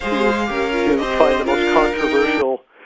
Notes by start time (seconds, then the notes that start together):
0.00 G#3 G#4 C5 F5
0.46 C#4 G4 A#4
0.72 F4
0.96 C4 G4 C5 D#5
1.43 D4 F4 A#4 F5
1.93 D#4 G5
2.21 D4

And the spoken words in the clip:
to to find the most controversial